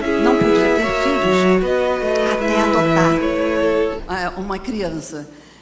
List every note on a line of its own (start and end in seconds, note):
0.00 0.39 C#4
0.00 0.82 E4
0.00 0.82 G#4
0.00 1.58 E5
0.42 0.81 B3
0.81 1.20 A#3
0.81 2.40 F#4
0.81 1.61 C#5
1.23 1.62 F#3
1.61 2.00 B3
1.61 3.58 B4
1.61 2.40 D#5
2.00 2.38 A3
2.38 2.77 G#3
2.38 3.98 E4
2.38 3.19 E5
2.77 3.16 E3
3.19 3.98 A3
3.19 4.00 C#5
3.59 3.99 A4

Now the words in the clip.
não podia ter filhos até adotar uma criança.